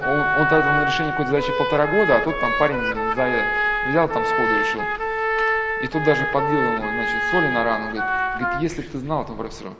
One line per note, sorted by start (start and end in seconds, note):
0.00 1.35 F#4
1.35 1.81 B4
1.82 2.27 G#4
2.27 2.71 C#5
2.71 2.94 B4
2.95 3.15 A4
3.15 4.06 G#4
4.09 4.77 A4
4.77 4.98 G#4
4.98 5.89 A4
5.91 6.36 G#4
6.36 6.80 A4
6.80 7.94 G#4
7.96 8.40 F#4
8.40 8.63 F4